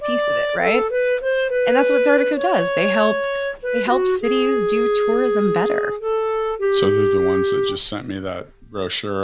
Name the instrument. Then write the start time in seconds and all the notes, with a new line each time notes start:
clarinet
0.00 D5
0.61 A4
0.90 B4
1.21 C5
1.50 B4
2.36 C#5
3.62 B4
3.87 F#4
4.20 G#4
6.00 A4
6.59 G4